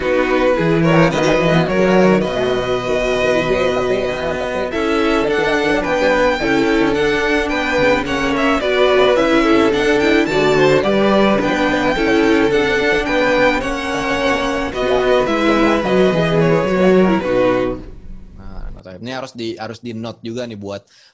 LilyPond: <<
  \new Staff \with { instrumentName = "violin" } { \time 4/4 \tempo 4 = 108 b'4. cis''8 dis''4 cis''4 | dis''1~ | dis''8 e''4 fis''4 g''4.~ | g''8 fis''4 g''4 fis''8 e''8 d''8~ |
d''8 e''4 fis''8 g''8 a''4 d''8~ | d''8 g''2 fis''4 g''8~ | g''8 fis''2 dis''4 e''8~ | e''8 dis''4 cis''4. b'4 | }
  \new Staff \with { instrumentName = "violin" } { \time 4/4 fis'4 gis'8 ais'8 b'4 ais'4 | b'1~ | b'8 a'2 b'4 a'8~ | a'4. b'4 cis''4 b'8~ |
b'4 a'4. d''8 c''8 b'8~ | b'4. a'2 b'8~ | b'8 cis''2 b'4.~ | b'2~ b'8 ais'8 fis'4 | }
  \new Staff \with { instrumentName = "viola" } { \time 4/4 dis'4 e'4 fis'2~ | fis'1~ | fis'8 e'4 d'2 e'8~ | e'8 d'2 cis'4 fis'8~ |
fis'8 e'4 d'8 e'8 fis'4 g'8~ | g'8 d'4 e'4 d'4.~ | d'8 cis'2 fis'4 e'8~ | e'8 fis'8 gis'4 fis'8. e'16 dis'4 | }
  \new Staff \with { instrumentName = "cello" } { \time 4/4 b4 e4 dis8 e8 fis4 | b,2.~ b,8 b8~ | b8 cis'4 d'4 b4 cis'8~ | cis'8 d'4 b4 ais4 b8~ |
b8 cis'4 d'4 d4 g8~ | g8 b4 cis'4 d'4 b8~ | b8 ais2 b4 gis8~ | gis8 fis8 e4 fis4 b,4 | }
>>